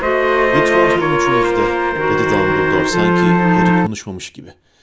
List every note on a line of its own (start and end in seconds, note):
0.00 0.98 A3
0.00 0.49 F#4
0.00 0.97 C5
0.00 0.99 D#5
0.50 1.95 F4
0.98 1.95 A#3
0.98 2.92 A#4
0.98 1.44 C#5
1.44 3.85 C5
1.96 2.92 D#3
1.96 2.91 F#4
2.91 3.86 F3
2.91 3.39 F4
2.91 3.86 A4
3.39 3.86 D#4